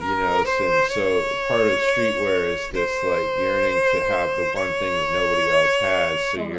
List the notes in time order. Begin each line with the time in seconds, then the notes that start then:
0.00 A#4
0.45 C5
0.89 C#5
2.74 C5
4.55 C#5